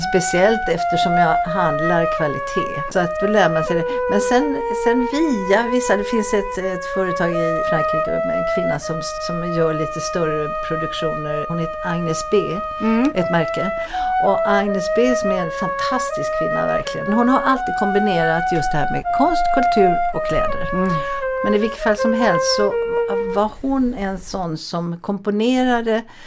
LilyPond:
\new Staff \with { instrumentName = "flute" } { \time 4/4 \tempo 4 = 82 fis''4 f''4 dis''4 cis''4 | dis''4 b'4 ais'4 b'4~ | b'4 cis''4 dis''4 e''4 | dis''1~ |
dis''2 e''4 fis''8 e''8 | dis''4 cis''4 dis''4 cis''4 | fis''2 f''4. dis''8 | cis''4 c''8 cis''16 dis''16 c''4 ais'4 | }